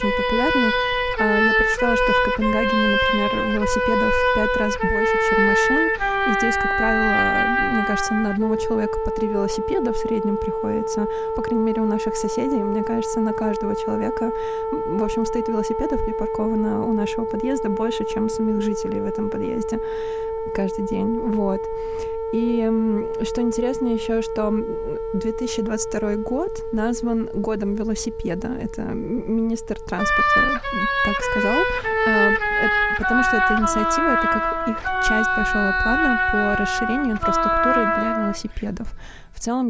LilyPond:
\new Staff \with { instrumentName = "oboe" } { \time 4/4 \tempo 4 = 50 b'4 a'8 b'8 c''4 b'4 | a'4 g'2 a'4~ | a'1~ | a'1~ |
a'1~ | a'1~ | a'4 d''8 cis''8 b'8 a'8 gis'8 fis'8 | e'4 fis'2 e'4 | }